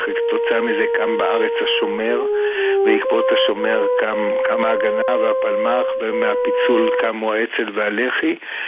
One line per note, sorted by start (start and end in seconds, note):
0.00 2.03 A#4
2.05 2.53 G#4
2.53 3.01 G4
3.01 3.52 C5
3.55 4.06 B4
4.08 6.08 C5
6.08 7.10 B4